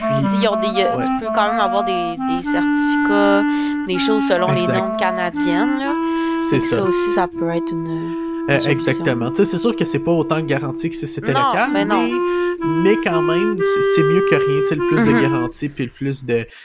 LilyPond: \new Staff \with { instrumentName = "clarinet" } { \time 4/4 \tempo 4 = 124 a8 g8 a8 ais8 c'8 a8 ais4~ | ais8 c'8 d'2. | cis'4 a2 d'4 | e'2 f'4 e'4~ |
e'1~ | e'1 | d'8 e'8 f'4 e'4 f'4 | g'2~ g'8 f'8 e'4 | }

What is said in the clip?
Puis- Puis, tu sais, il y a des- il y a- ouais. tu peux quand même avoir des, des certificats, des choses selon Exact. les normes canadiennes, là. C'est ça. ça aussi, ça peut être une... Euh, exactement. Tu sais, c'est sûr que c'est pas autant garanti que si c'était local, ben mais, mais quand même, c'est mieux que rien. Tu sais, le plus de Mhm. garanties puis le plus de,